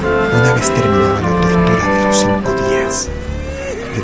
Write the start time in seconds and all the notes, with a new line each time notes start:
0.00 A3 C4 A4 F5
0.30 B3 D4
0.57 C4 E4 G4 E5
0.92 G4
1.20 F3 F4 A4 D5
1.52 E4
1.82 G3 D4 B4
2.42 C3 E4 G4 C5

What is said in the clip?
una vez terminada la tortura de los cinco días, le